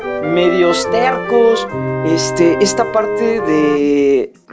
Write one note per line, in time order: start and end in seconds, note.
0.00 0.43 B3
0.00 0.64 G4
0.00 0.61 D5
0.00 0.21 G5
0.22 0.42 F5
0.42 0.85 C4
0.42 0.83 E5
0.61 1.24 C5
0.67 0.76 A4
0.76 0.83 A#4
0.83 1.27 F3
0.83 1.24 A4
0.83 1.67 D5
1.24 1.69 G3
1.24 1.44 G4
1.24 1.70 B4
1.51 1.70 F4
1.67 2.53 C3
1.67 3.37 D#4
1.67 2.94 G4
1.67 3.35 C5
2.53 2.74 C4
2.76 2.93 A#3
2.93 3.35 G#3
2.93 3.78 G#4
3.36 3.57 G3
3.36 3.79 F4
3.36 3.78 D5
3.57 3.78 F3